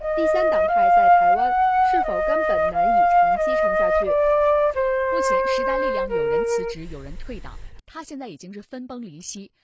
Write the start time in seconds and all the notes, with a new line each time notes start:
0.00 D#5
0.68 F5
1.35 F#5
2.03 D#5
2.72 F5
3.36 D#5
4.05 D5
4.74 C5
6.08 A#4